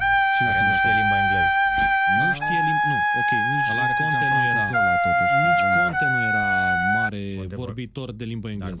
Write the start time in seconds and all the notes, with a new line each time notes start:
0.00 G5
2.39 G#5
4.73 F5
5.92 F#5